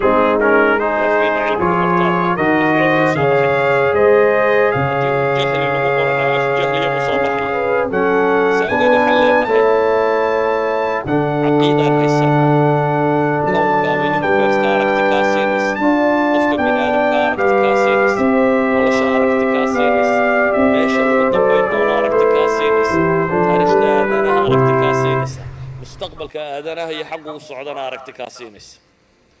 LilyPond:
<<
  \new Staff \with { instrumentName = "trumpet" } { \time 4/4 \tempo 4 = 76 gis'8 ais'8 c''4 cis''4 dis''4 | f''4 dis''4 f''2~ | f''2 fis''4 gis''4 | a''2 fis''2~ |
fis''4 a''4 g''2 | a''4 g''4 f''4 e''4~ | e''4 f''4 e''4 d''4 | c''2 b'4 c''4 | }
  \new Staff \with { instrumentName = "horn" } { \time 4/4 dis'4 gis'2 ais'8 c''8 | cis''4 c''4 cis''2~ | cis''4. b'8 a'4 b'4 | cis''2 a'2~ |
a'2 b'2 | d''2 b'4 c''4~ | c''4 d''4. c''4 b'8~ | b'8 a'8 g'8 a'4 g'4. | }
  \new Staff \with { instrumentName = "trombone" } { \time 4/4 c'8 cis'8 dis'4 f'4 fis'4 | gis'1~ | gis'2 cis'4 d'4 | e'2 d'2~ |
d'1 | f'4 d'4 g'2~ | g'2. a'8 e'8~ | e'4. d'4 e'16 f'16 e'4 | }
  \new Staff \with { instrumentName = "tuba" } { \time 4/4 gis2 f4 dis4 | cis4 gis4 cis2~ | cis4 cis'4 fis4 b4 | a2 d2~ |
d4 fis4 g2 | d'4 b4 g4 c'4~ | c'4 b4 c'4 fis8 gis8 | a4 e8 f8 g4 c4 | }
>>